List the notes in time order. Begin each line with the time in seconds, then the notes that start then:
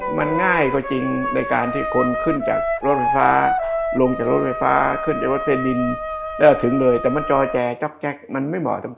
0.00 B4
0.82 C#5
1.58 D#5
2.39 E5
2.81 G#5
3.19 F#5
3.58 E5
4.03 D#5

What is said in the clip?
มันง่ายก็จริงในการที่คนขึ้นจากรถไฟฟ้าลงจากรถไฟฟ้าขึ้นจากรถเทนดินแล้วถึงเลย แต่มันจอแจจอกแจ๊กมันไม่เหมาะ